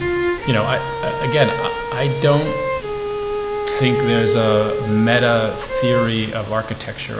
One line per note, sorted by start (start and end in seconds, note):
0.00 0.39 F4
0.40 2.43 A#4
2.43 2.82 C5
2.82 5.65 G#4
5.68 6.08 C5